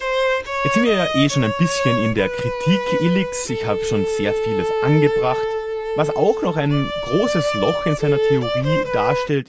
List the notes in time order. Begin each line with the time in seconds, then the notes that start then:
0.00 C5
0.45 C#5
0.85 D#5
1.28 C#5
2.16 B4
3.47 A4
6.70 D5
8.00 A4
8.41 D5
8.63 C5
8.85 B4